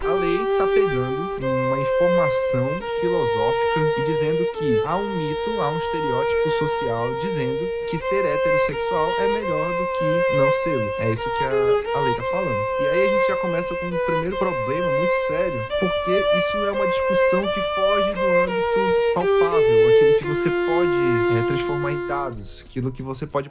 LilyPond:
\new Staff \with { instrumentName = "violin" } { \time 4/4 \tempo 4 = 86 g'2 c''2 | ais'2~ ais'8 a'8 ais'4~ | ais'2.~ ais'8 c''8~ | c''8 ais'4 c''2~ c''8 |
ais'8 gis'8 ais'8 c''2~ c''8 | b'8 c''2 d''4. | c''4 d''4 c''8 ais'4 g'8 | a'4 f'2. | }